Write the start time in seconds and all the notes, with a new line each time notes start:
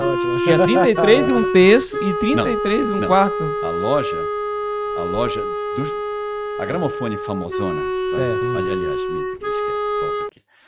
0.00 F4
0.92 F#4
1.90 G#4
7.48 F#4
9.41 G#4